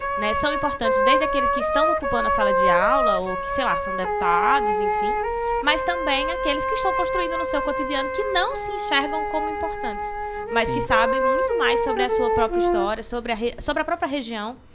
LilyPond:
\new Staff \with { instrumentName = "flute" } { \time 4/4 \tempo 4 = 149 cis''2 c''4 cis''4 | dis''4 cis''4 c''4 dis''4 | cis''2 gis'2~ | gis'4 ais'4 c''2~ |
c''1~ | c''4 gis'2.~ | gis'2 ais'4 c''4~ | c''8 ais'4 a'16 g'16 a'4 f'4 | }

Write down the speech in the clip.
Né? São importantes desde aqueles que estão ocupando a sala de aula, ou que, sei lá, são deputados, enfim, mas também aqueles que estão construindo no seu cotidiano que não se enxergam como importantes, mas que Sim. sabem muito mais sobre a sua própria história, sobre a, re- sobre a própria região,